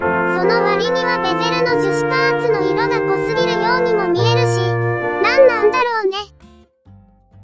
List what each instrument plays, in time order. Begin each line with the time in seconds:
0.00 tuba F3, trombone A3, horn C4, trumpet F4
0.40 trombone A#3, trumpet G4
0.82 trombone C4, horn F4, trumpet A4
1.23 tuba E3
1.65 tuba D3, trombone A#3, trumpet A#4
2.49 tuba D#3, horn G4, trumpet C5
3.31 tuba F3, trombone A3, horn F4
4.15 tuba A#2, trombone A#3, trumpet D5
5.00 tuba A#3, trombone D4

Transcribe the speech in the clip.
その割にはベゼルの樹脂パーツの色が濃すぎるようにも見えるし、なんなんだろうね。